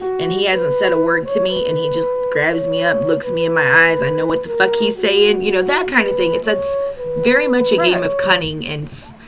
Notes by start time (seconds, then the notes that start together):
0.00 F#4
0.52 B4
1.24 C#5
1.48 B4
2.50 C#5
3.22 B4
4.46 A#4
4.95 F#4
5.95 B4
6.43 C#5
6.96 B4
7.91 C#5